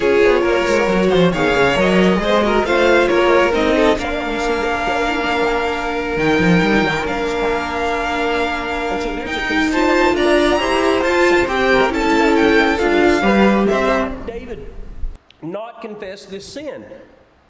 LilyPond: <<
  \new Staff \with { instrumentName = "violin" } { \time 4/4 \tempo 4 = 136 cis''2. f''4 | dis''2 f''4 cis''4 | dis''4 f''2.~ | f''2 g''2 |
f''1~ | f''4 g''4 a''4 ais''4~ | ais''4 a''4 g''4 a''4 | g''4 f''2 e''4 | }
  \new Staff \with { instrumentName = "violin" } { \time 4/4 gis'4 ais'4. c''8 cis''4~ | cis''4 c''8 ais'8 c''4 ais'4~ | ais'8 a'8 ais'2.~ | ais'1~ |
ais'1~ | ais'2 c''4 d''4 | c''2~ c''8 ais'8 a'4~ | a'2 b'4 c''4 | }
  \new Staff \with { instrumentName = "viola" } { \time 4/4 f'2 fis'4 gis'4 | ais'4 gis'8 fis'8 f'2 | dis'4 d'2.~ | d'2 dis'2 |
d'1~ | d'4 dis'4 f'2 | g'4 f'4 g'4 e'4~ | e'4 f'4 g'2 | }
  \new Staff \with { instrumentName = "cello" } { \time 4/4 cis'8 b8 ais8 gis8 fis8 f8 dis8 cis8 | fis4 gis4 a4 ais4 | c'4 ais2.~ | ais2 dis8 f8 g8 dis8 |
ais1~ | ais4 dis'2 d'4 | e'4 f'4 c'4 cis'4~ | cis'4 d'4 g4 c'4 | }
>>